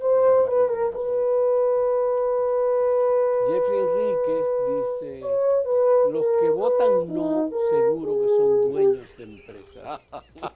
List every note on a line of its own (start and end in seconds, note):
0.00 0.47 C5
0.47 0.68 B4
0.68 0.92 A#4
0.94 5.19 B4
5.21 5.65 C#5
5.65 6.12 B4
6.12 6.59 A#4
6.59 7.06 B4
7.08 7.51 D#4
7.51 7.98 A#4
8.02 8.73 G#4
8.74 8.98 G4